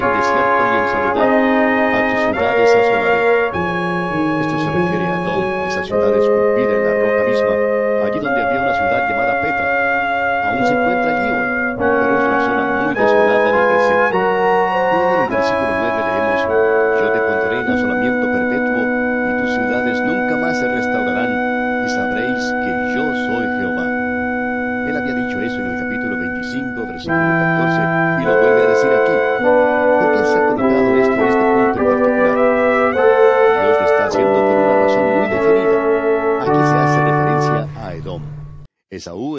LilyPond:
<<
  \new Staff \with { instrumentName = "trumpet" } { \time 4/4 \tempo 4 = 51 cis''4 dis''4 f''4 gis''4~ | gis''4 dis''2 f''4~ | f''2 fis''4 gis''4 | ais''4 gis''4 fis''2~ |
fis''1~ | fis''2. g''4 | fis''2 e''4 d''8 e''8 | fis''4 e''2 d''4 | }
  \new Staff \with { instrumentName = "horn" } { \time 4/4 gis'2 cis''2~ | cis''4 c''2 cis''4~ | cis''2. b'4 | ais'8 c''8 cis''2 b'4~ |
b'1~ | b'1 | c''4 b'8 a'8 g'8 a'8 b'4 | c''8 d''8 b'4 a'2 | }
  \new Staff \with { instrumentName = "trombone" } { \time 4/4 f'4 dis'4 ais'4 gis'4~ | gis'1~ | gis'2 cis'4 dis'8 f'8 | fis'4 e'2 dis'4~ |
dis'1~ | dis'2. e'4~ | e'4 d'4 e'8 fis'8 g'4 | a'4 d'4 cis'4 fis'4 | }
  \new Staff \with { instrumentName = "tuba" } { \time 4/4 cis'4 c'4 ais4 f8 dis8 | f8 fis8 gis2 cis'4~ | cis'4 b4 ais4 gis4 | fis4 cis'4 a4 b4~ |
b1~ | b2. e4 | a4 b4 c'4 b4 | a4 g4 a4 d4 | }
>>